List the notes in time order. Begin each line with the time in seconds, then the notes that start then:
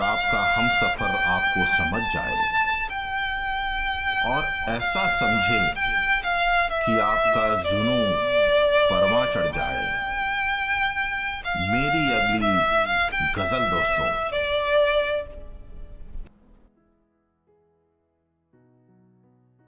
0.00 F5
0.98 G5
1.93 A5
2.89 G5
4.79 F5
5.75 G5
6.23 F5
6.69 E5
7.64 D5
9.52 G5
11.44 F5
12.41 E5
12.86 F5
13.11 G5
13.37 E5
14.31 D5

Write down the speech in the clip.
आपका हम सफ़र आपको समझ जाए? और ऐसा समझे कि आपका जुनू परमा चढ़ जाए। मेरी अगली गज़ल दोस्तों।